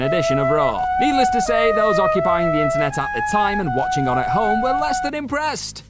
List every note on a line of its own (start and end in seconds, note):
0.00 0.73 E5
0.73 1.46 F#5
1.46 2.15 D#5
2.15 2.88 E5
2.89 3.62 G#5
3.64 5.09 F#5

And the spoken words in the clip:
edition of Raw. Needless to say, those occupying the internet at the time and watching on at home were less than impressed.